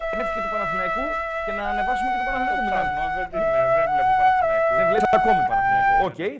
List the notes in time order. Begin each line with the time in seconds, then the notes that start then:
0.00 E5
1.62 F#5
3.32 E5
3.87 F#5
4.41 E5
4.93 F#5
5.49 G5